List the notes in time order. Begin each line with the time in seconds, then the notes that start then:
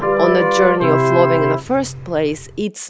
0.00 G3 F4 B4 D5
0.18 E4
0.39 F4
0.79 C3 E4 G4 C5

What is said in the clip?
on a journey of loving in the first place, it's